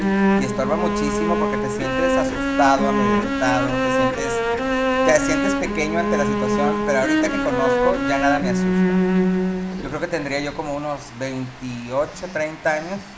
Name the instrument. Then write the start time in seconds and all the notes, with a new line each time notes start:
cello
0.00 G3
0.42 G#3
1.82 C4
2.34 C#4
2.78 G#3
3.23 C#4
3.69 C4
4.13 A#3
4.58 C4
5.15 C#4
5.66 G#3
7.02 D#4
7.27 C#4
7.48 B3
7.94 C#4
8.40 F#3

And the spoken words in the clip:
Y estorba muchísimo porque te sientes asustado, amedrentado, te sientes, te sientes pequeño ante la situación, pero ahorita que conozco ya nada me asusta. Yo creo que tendría yo como unos 28, 30 años